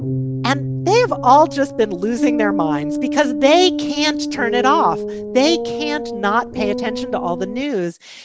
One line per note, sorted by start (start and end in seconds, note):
0.00 1.07 C3
1.07 2.16 C#4
2.16 4.34 D4
4.35 5.42 G#3
5.42 6.52 A#3
6.54 7.63 B3